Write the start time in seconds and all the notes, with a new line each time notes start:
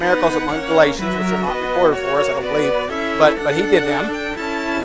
0.00 B3 D#4 B4 F#5
0.47 A#3 C#4 C#5
0.96 F#3 F#4 B4 E5
1.22 A#4
1.43 B3 B4 D#5
1.92 A#3 C#5
2.42 B3 B4 D5
2.88 C#4 E4 A4 E5
3.36 D4 F#5
4.12 G5
4.35 C#4 E4 A5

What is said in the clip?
miracles among the Galatians, which are not recorded for us, I don't believe, but but he did them. You know,